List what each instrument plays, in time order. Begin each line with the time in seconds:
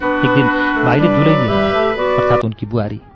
0.00 bassoon B3, clarinet D4, oboe F#4, flute B4
0.74 bassoon A3
0.96 bassoon G3, oboe B4, flute D5
1.21 bassoon F#3
1.45 bassoon G3, clarinet G4, flute E5
1.73 bassoon A3
1.95 bassoon B3, clarinet F#4, flute D5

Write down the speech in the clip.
एक दिन भाइले दुलै लिएर आयो। अर्थात् उनकी बुहारी।